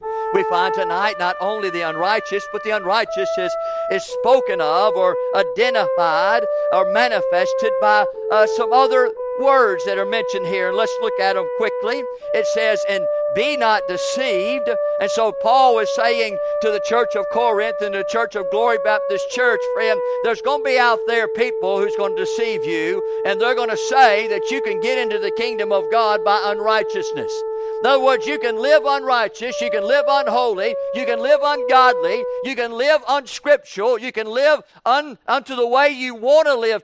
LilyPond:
\new Staff \with { instrumentName = "horn" } { \time 4/4 \tempo 4 = 59 a'4 d''2 e''4 | b'4. c''8 d''4 c''4 | a'4 b'2. | d''4. cis''8 d''4 cis''4 |
d''2 cis''4 b'4 | a'1~ | a'1~ | a'4 d''4 cis''4 b'4 | }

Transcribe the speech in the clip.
We find tonight not only the unrighteous, but the unrighteous is, is spoken of or identified or manifested by uh, some other words that are mentioned here, and let's look at them quickly. It says, and be not deceived. And so Paul was saying to the church of Corinth and the church of Glory Baptist Church, friend, there's going to be out there people who's going to deceive you, and they're going to say that you can get into the kingdom of God by unrighteousness. In other words, you can live unrighteous, you can live unholy, you can live ungodly, you can live unscriptural, you can live un, unto the way you want to live